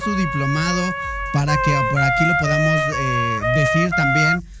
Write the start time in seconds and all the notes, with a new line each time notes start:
0.00 C#5
1.47 C5
1.95 F5
2.43 D#5
2.91 C#5
3.41 D#5
3.90 F5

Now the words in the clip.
su diplomado para que por aquí lo podamos eh, decir también,